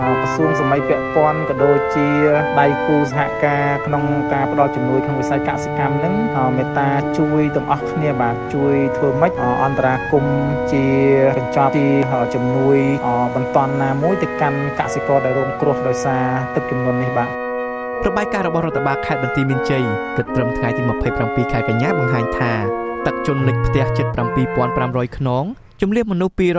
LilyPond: <<
  \new Staff \with { instrumentName = "trumpet" } { \time 4/4 \tempo 4 = 77 c''8 d''8 e''4 f''4 g''4 | e''4 fis''2.~ | fis''1 | gis''4 fis''2.~ |
fis''2 dis''4 e''4 | dis''1 | f''4 fis''4 dis''4 f''4~ | f''8 dis''8 cis''2 c''4 | }
  \new Staff \with { instrumentName = "horn" } { \time 4/4 g'4 c''2 b'4 | a'1~ | a'2 fis'4 b'4~ | b'8 ais'8 b'2.~ |
b'2. cis''4 | b'1~ | b'4 ais'4 gis'2 | f'2 ais'4 a'4 | }
  \new Staff \with { instrumentName = "trombone" } { \time 4/4 e'8 f'8 g'4 a'4 d'4 | e'4 d'2.~ | d'2 cis'4 dis'4 | cis'4 dis'2.~ |
dis'2 gis'4 fis'4~ | fis'1 | gis'4 cis'4 dis'4 cis'4 | c'4 ais8 c'8 cis'8 dis'8 f'4 | }
  \new Staff \with { instrumentName = "tuba" } { \time 4/4 c4 c'8 b8 a4 b4 | cis'4 d'2 d4~ | d4 d'4 ais4 b4 | fis4 b2.~ |
b2. ais4 | b2. ais4 | gis4 ais4 c'4 cis'4 | a4 ais4 ais,4 f4 | }
>>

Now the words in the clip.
ក្រសួងសម័យពាក់ព័ន្ធក៏ដូចជាដៃគូសហការក្នុងការផ្តល់ជំនួយក្នុងវិស័យកសិកម្មនឹងមេត្តាជួយទាំងអស់គ្នាបាទជួយធ្វើម៉េចអន្តរាគមជាកញ្ចប់ជាជំនួយបន្តណាមួយទៅកាន់កសិករដែលរងគ្រោះដោយសារទឹកជំនន់នេះបាទរបាយការណ៍របស់រដ្ឋបាលខេត្តបន្ទាយមានជ័យគិតត្រឹមថ្ងៃទី 27ខែកញ្ញាបង្ហាញថា ទឹកជន់លិចផ្ទះជិត 7500ខ្នង ជំនៀមនុស្ស